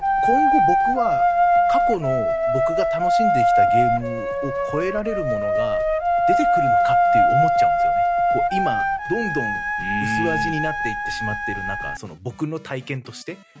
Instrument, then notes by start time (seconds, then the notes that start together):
flute
0.00 G5
0.95 F5
2.00 E5
2.99 F5
4.00 C#5
5.01 D#5
5.99 F5
8.49 G5
8.98 G#5